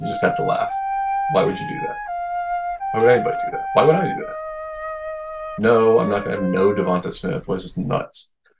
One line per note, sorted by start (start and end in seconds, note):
0.00 0.67 F5
0.67 1.36 G5
1.36 2.07 G#5
2.07 2.77 F5
2.79 3.14 G5
3.15 3.50 F5
3.51 4.19 G5
4.19 5.60 D#5
5.62 6.33 C#5
6.33 7.04 C5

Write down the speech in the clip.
You just have to laugh. Why would you do that? Why would anybody do that? Why would I do that? No, I'm not gonna have no Devonta Smith. Was just nuts.